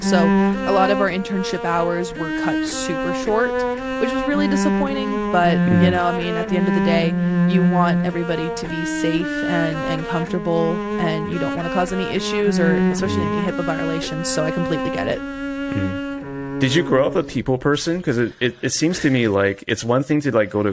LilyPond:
\new Staff \with { instrumentName = "cello" } { \time 4/4 \tempo 4 = 111 g4 c'4 ais2 | dis'4 c'4 b4 c'4 | g4 gis4 f4 ais8 a8 | g4 f2 ais4 |
dis'4 d'4 c'8 ais8 gis4~ | gis4 cis'8 c'8 ais8 gis8 fis4 | gis4 cis'4 c'2 | cis'2 cis2 | }